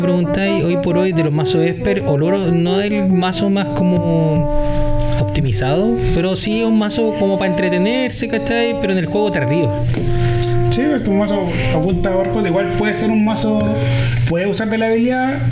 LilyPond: \new Staff \with { instrumentName = "horn" } { \time 4/4 \tempo 4 = 136 cis'8 d'8 e'8 cis'8 d'8 e'8 fis'4 | b8 cis'8 d'8 fis'8 g'8 cis'8 fis'8 e'8 | d'1~ | d'8 fis'2 e'4 d'8~ |
d'2~ d'8 cis'4.~ | cis'8 d'2 f'4.~ | f'4 dis'8 d'8 c'4 f'4~ | f'2 cis'2 | }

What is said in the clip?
preguntáis, hoy por hoy de los mazos Esper, Oloro no es el mazo más como optimizado, pero sí es un mazo como para entretenerse, ¿cachai? Pero en el juego tardío. Sí, es que un mazo apunta a barcos, igual puede ser un mazo. Puede usar de la habilidad